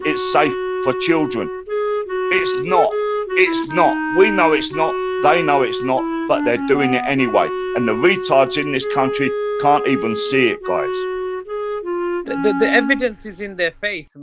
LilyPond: \new Staff \with { instrumentName = "clarinet" } { \time 4/4 \tempo 4 = 147 fis'1 | gis'4 fis'4. gis'16 a'16 gis'4 | fis'8 e'8 dis'2~ dis'8 fis'8~ | fis'2~ fis'8 e'4 d'8 |
cis'8 b4 fis'2~ fis'8~ | fis'4. gis'2~ gis'8~ | gis'2 fis'2 | gis'4 f'4 cis'2 | }